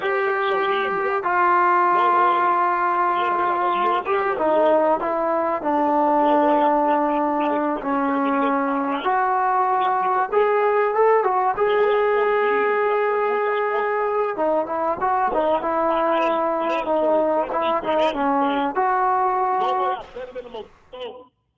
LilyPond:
\new Staff \with { instrumentName = "trombone" } { \time 4/4 \tempo 4 = 96 g'2 f'2~ | f'2~ f'8 g'8 dis'4 | e'4 d'2.~ | d'8 cis'2 fis'4.~ |
fis'8 gis'4 a'8 fis'8 gis'4.~ | gis'2. dis'8 e'8 | fis'8 dis'8 e'2 dis'4 | e'8 dis'8 cis'4 fis'2 | }